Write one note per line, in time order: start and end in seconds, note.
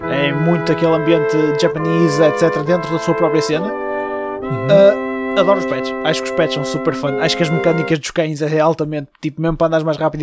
0.00 0.87 E3
0.00 1.76 E4
0.00 0.87 G#4
0.00 0.86 B4
0.86 1.76 A3
0.86 1.76 A4
0.86 1.74 C5
1.75 2.65 G#3
1.75 2.65 F4
1.75 2.63 B4
1.75 2.63 D5
2.63 3.50 A3
2.63 3.55 E4
2.63 3.52 A4
2.63 3.53 C5
3.50 4.39 B3
3.50 4.41 D4
3.50 7.06 G4
3.50 4.41 D5
4.41 7.05 C4
4.41 7.92 C4
4.41 7.05 E5
7.05 7.49 G#3
7.05 7.48 G#4
7.05 7.92 F5
7.48 7.92 G3
7.48 7.92 A#4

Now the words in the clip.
É muito aquele ambiente japonês, etc., dentro da sua própria cena. Uhum. Uh, adoro os pets. Acho que os pets são super fun. Acho que as mecânicas dos cães é altamente, tipo, mesmo para andares mais rápido e